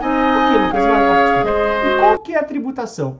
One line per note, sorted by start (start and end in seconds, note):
0.00 0.71 C4
0.00 0.72 D#4
0.00 0.74 D#5
0.00 0.71 G#5
0.71 1.42 C#4
0.71 1.81 G#4
0.71 1.45 C#5
0.71 1.44 F5
1.42 2.15 G#3
1.42 2.17 C5
1.42 2.16 D#5
1.81 2.17 F#4